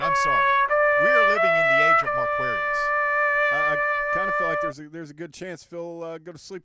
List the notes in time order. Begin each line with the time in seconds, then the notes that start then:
0.00 C#5
0.69 D5
1.35 E5
2.04 D5